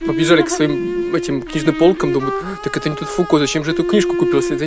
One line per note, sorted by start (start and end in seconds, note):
0.01 0.50 E4
0.50 1.46 F4
1.46 1.95 D#4
1.96 2.19 F4
2.19 2.43 G4
2.43 3.65 G#4
3.67 4.61 F4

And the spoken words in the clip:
побежали к своим этим книжным полкам, думают, так это не тот Фуко, зачем же эту книжку купил, если это